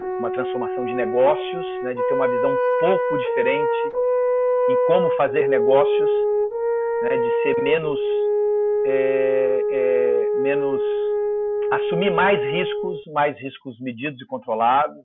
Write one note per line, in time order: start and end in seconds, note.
0.00 1.95 F#4
1.95 3.25 B4
3.25 3.90 A#4
3.93 5.23 B4
5.24 6.50 G#4
6.50 7.81 A#4
7.82 13.04 G#4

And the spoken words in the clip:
uma transformação de negócios, né, de ter uma visão um pouco diferente em como fazer negócios, né, de ser menos, é, é, menos assumir mais riscos, mais riscos medidos e controlados.